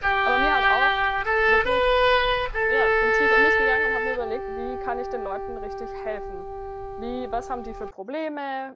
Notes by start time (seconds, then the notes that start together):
0.02 G4
1.25 A4
1.64 B4
2.53 A4
4.18 G4